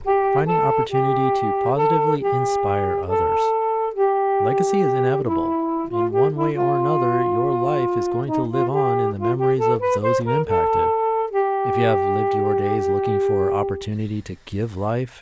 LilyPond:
\new Staff \with { instrumentName = "saxophone" } { \time 4/4 \tempo 4 = 138 g'4 a'4 g'2 | a'4 g'2 a'4~ | a'4 g'2. | e'4. f'8 g'8 e'8 f'4~ |
f'2. dis'8 f'8 | g'4 f'8 g'8 a'8 b'8 c''8 ais'8 | a'2 g'2~ | g'1 | }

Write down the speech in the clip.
finding opportunity to positively inspire others. Legacy is inevitable. In one way or another, your life is going to live on in the memories of those you impacted. If you have lived your days looking for opportunity to give life